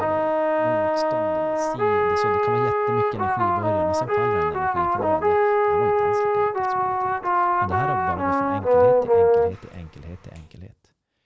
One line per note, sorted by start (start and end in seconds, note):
0.00 1.78 D#4
1.78 3.14 G#4
3.19 3.39 F#4
3.39 3.62 F4
3.62 4.07 D#4
4.07 4.53 G#4
4.54 4.76 F#4
4.76 4.99 F4
5.02 5.21 D#4
5.21 6.54 G#4
6.54 7.22 F#4
7.23 7.68 F4
7.71 8.16 F#4
8.16 8.62 C#4
8.62 9.05 B3
9.05 9.51 A#3